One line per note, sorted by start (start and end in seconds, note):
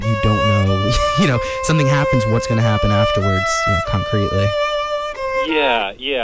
0.01 0.65 C#5
0.65 1.30 D5
1.31 2.60 C5
2.60 3.21 D5
3.21 3.85 E5
3.85 5.14 D5
5.15 5.47 C5
5.47 5.79 A#4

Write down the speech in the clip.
you don't know, you know, something happens, what's going to happen afterwards, you know, concretely. Yeah, yeah.